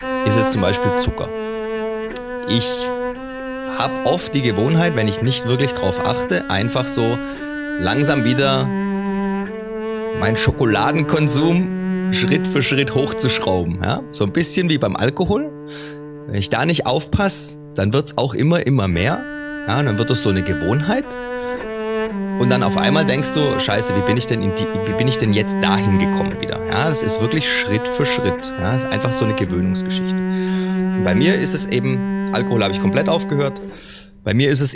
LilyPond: \new Staff \with { instrumentName = "cello" } { \time 4/4 \tempo 4 = 57 c'8 b8 a4 b4 c'4 | a4 b4 cis'4 d'4 | g4 a4 d4 fis4 | a4 d2.~ |
d2 d'2 | b8 a8 g4 c'8 b8 a4 | g4 a4 b4 c'4 | fis2 g2 | }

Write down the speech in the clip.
ist es zum Beispiel Zucker. Ich habe oft die Gewohnheit, wenn ich nicht wirklich drauf achte, einfach so langsam wieder meinen Schokoladenkonsum Schritt für Schritt hochzuschrauben. Ja? So ein bisschen wie beim Alkohol. Wenn ich da nicht aufpasse, dann wird's auch immer, immer mehr. Ja, und dann wird es so eine Gewohnheit. Und dann auf einmal denkst du, scheiße, wie bin ich denn in die, wie bin ich denn jetzt dahin gekommen wieder? Ja, das ist wirklich Schritt für Schritt. Ja, das ist einfach so eine Gewöhnungsgeschichte. Und bei mir ist es eben, Alkohol habe ich komplett aufgehört. Bei mir ist es